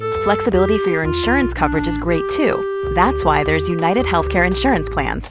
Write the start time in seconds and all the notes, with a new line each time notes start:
0.00 A4
0.51 G4
1.01 F4
1.55 D4
2.06 G4